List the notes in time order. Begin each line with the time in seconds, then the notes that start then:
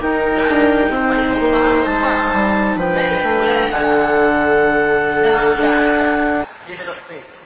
0.00 D#4 A#4 G5
0.48 D4
0.89 C4 C5
1.39 A#3
1.85 G#3 A5
2.32 G3
2.75 F3 D4 B4 G5
3.22 A3
3.70 D3 A4 F#5
5.56 D4